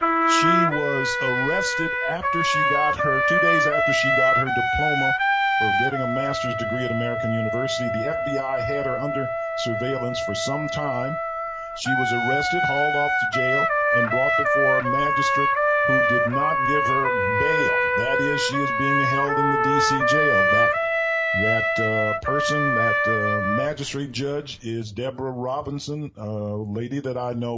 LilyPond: \new Staff \with { instrumentName = "trumpet" } { \time 4/4 \tempo 4 = 81 e'4 b'2 cis''4 | d''4 e''4 fis''4 g''4 | e''1~ | e''1 |
fis''2 e''8 d''8 e''8 d''8 | cis''4 d''4 cis''4 b'4~ | b'4 cis''4 a'4 d''4 | e''2 d''2 | }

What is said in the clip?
she was arrested after she got her two days after she got her diploma for getting a master's degree at American University. The FBI had her under surveillance for some time. She was arrested, hauled off to jail, and brought before a magistrate who did not give her bail. That is, she is being held in the DC jail. That that uh, person, that uh, magistrate judge, is Deborah Robinson, a lady that I know